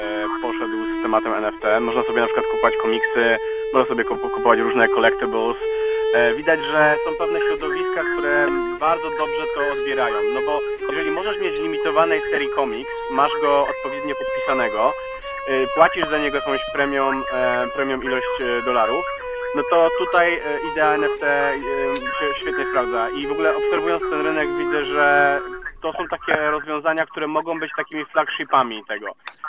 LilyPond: \new Staff \with { instrumentName = "violin" } { \time 4/4 \tempo 4 = 75 e'2 a'2~ | a'4 g'2 a'4 | ais'4 gis'8 fis'8 f'4 ais'4 | gis'4. g'8 gis'2 |
ais'4 c''2 cis''4 | dis''4 cis''4. b'8 cis''4 | b'4. ais'8 gis'8 ais'8 b'8 cis''8 | fis'4 gis'4 fis'8 f'8 fis'4 | }